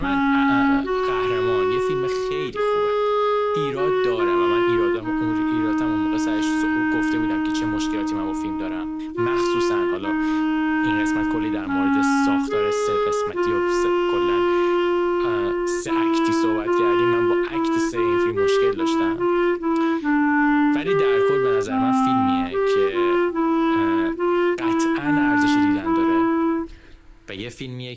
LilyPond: \new Staff \with { instrumentName = "clarinet" } { \time 4/4 \tempo 4 = 72 cis'4 fis'2 gis'4~ | gis'8 fis'8 f'4 dis'2~ | dis'2. f'4 | dis'2 cis'4 gis'4 |
f'2. e'4 | f'4 e'8 f'8 g'8 e'8 f'8 e'8 | d'4 g'4 c'4 g'8 f'8 | e'4 f'8 e'8 d'4 e'4 | }